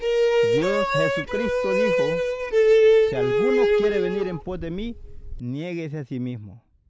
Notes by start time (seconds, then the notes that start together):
0.00 A#4
0.61 C#5
1.27 B4
2.50 A4
3.13 G#4